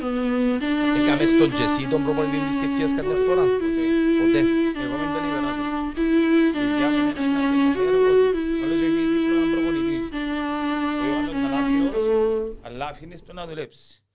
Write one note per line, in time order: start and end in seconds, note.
0.00 0.59 B3
0.60 1.19 D4
1.19 1.49 E4
1.50 1.80 D4
1.83 3.02 C#4
3.02 3.60 F#4
3.60 4.74 E4
4.74 5.93 D4
5.96 6.53 E4
6.53 7.13 D4
7.16 7.75 C#4
7.75 8.33 F#4
8.33 10.11 E4
10.12 11.30 D4
11.31 11.90 C#4
11.92 12.52 A3